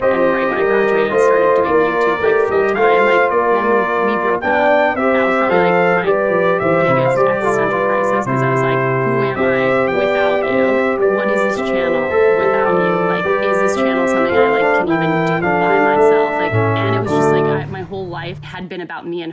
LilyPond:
<<
  \new Staff \with { instrumentName = "trumpet" } { \time 4/4 \tempo 4 = 109 dis''2. d''4~ | d''8 dis''8 f''4 d''2 | g''4 e''4 f''4 d''4 | e''8. f''16 d''2 c''4~ |
c''4 e''4 g''4 e''4 | d''4 e''2 d''4~ | d''4 e''4 f''4 g''4 | f''4 e''2 d''4 | }
  \new Staff \with { instrumentName = "horn" } { \time 4/4 c''4 ais'4 c''4 ais'4~ | ais'4 c''4 ais'2 | d''4 c''2 b'4 | c''4. a'8 b'4 g'4~ |
g'4 c''4 d''4 c''4 | b'4 c''2. | b'4 c''2 ais'4 | a'2~ a'8 g'8 fis'4 | }
  \new Staff \with { instrumentName = "trombone" } { \time 4/4 g'2 f'2 | g'4 f'2. | d'4 g'4 a'4 g'4~ | g'8 e'8 g'8 f'16 e'16 f'4 e'4~ |
e'4 g'2.~ | g'2 a'2 | g'2 c'8 d'8 e'4 | d'2 cis'4 a4 | }
  \new Staff \with { instrumentName = "tuba" } { \time 4/4 c'4 g4 a4 ais4 | a8 g8 a4 ais2 | b4 c'4 f4 g8 f8 | e8 c8 g2 c4~ |
c4 c'4 b4 c'4 | g4 c'8 b8 a8 g8 f4 | g4 c'4 a4 e4 | f8 g8 a4 a,4 d4 | }
>>